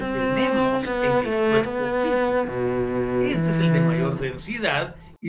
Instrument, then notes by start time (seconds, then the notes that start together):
cello
0.00 C4
0.85 B3
1.24 A3
1.64 B3
2.47 B2
3.33 E3